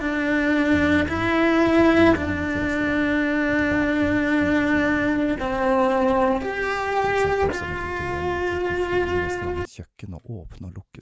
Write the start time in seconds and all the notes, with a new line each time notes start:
0.00 D4
1.08 E4
2.15 D4
5.39 C4
6.41 G4
7.51 F4